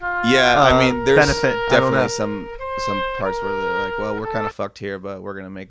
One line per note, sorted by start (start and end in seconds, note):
0.00 0.65 F4
0.66 2.59 A#4
2.59 3.23 C5
3.24 4.21 A#4
4.23 4.51 A4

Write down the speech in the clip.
yeah. uh, I mean, there's benefit. I don't know. definitely some some parts where they're like, well, we're kind of fucked here, but we're gonna make